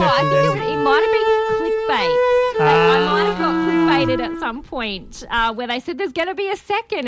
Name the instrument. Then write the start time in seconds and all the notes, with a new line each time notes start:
violin
0.00 C#5
0.58 A4
1.98 B4
2.54 A4
3.08 G#4
3.37 E4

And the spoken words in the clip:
I think it, would, it might have been clickbait. That I might have Ah. got clickbaited at some point uh, where they said there's going to be a second,